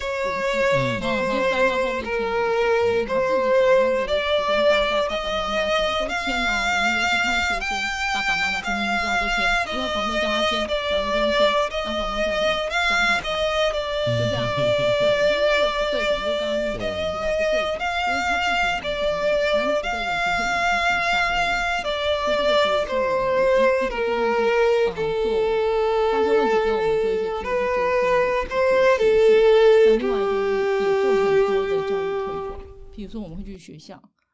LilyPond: \new Staff \with { instrumentName = "violin" } { \time 4/4 \tempo 4 = 59 cis''4 c''4 ais'4 c''4 | d''4 dis''4 f''4. g''8~ | g''8 f''4 dis''4 d''4 dis''8~ | dis''8 f''8 dis''8 d''2~ d''8~ |
d''8 dis''4 f''4 d''4 f''8~ | f''4. d''4 c''4 ais'8~ | ais'8 a'2~ a'8 b'4 | c''8 a'4 g'2~ g'8 | }